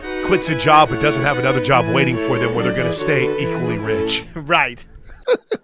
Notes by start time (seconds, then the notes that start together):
0.00 D#4 F#4 B4 F#5
0.43 E4 G#5
0.67 D#4
0.84 A3 E4 C#5 F#5
1.27 B3 D#4 B4
1.70 E3 E4 G#5
2.12 A3 A4 C#5
2.31 G#3
2.54 F#3 D4 D5
2.76 E3 E4 G#4
2.95 D3 F#4 A4 C#5
3.18 B4
3.38 E3 E4
3.61 D4 G#4
3.77 A2 C#4 E4 A4